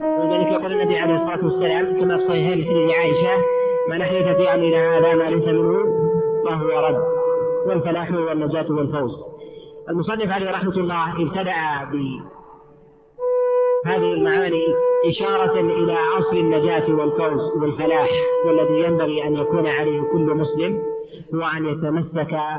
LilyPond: \new Staff \with { instrumentName = "horn" } { \time 4/4 \tempo 4 = 91 dis'4 gis'8 e'8 fis'2 | b'2 cis''4 b'4 | a'2 b'2 | a'1~ |
a'1 | b'4 a'8 g'8 b'4 a'4~ | a'2. b'4~ | b'4 a'2. | }